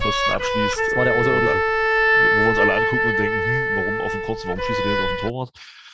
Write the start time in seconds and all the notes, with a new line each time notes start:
0.00 C#5
0.39 B4
0.76 A4
4.57 B4